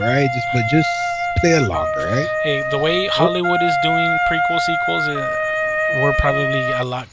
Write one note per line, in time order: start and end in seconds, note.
0.00 1.71 F5
1.73 3.42 D#5
3.42 5.14 F5
5.14 6.83 D#5